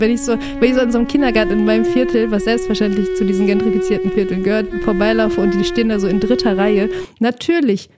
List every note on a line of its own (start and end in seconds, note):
0.00 1.18 C#4
1.18 2.35 F4
2.35 4.70 F#4
4.70 5.88 F4
5.90 7.05 F#4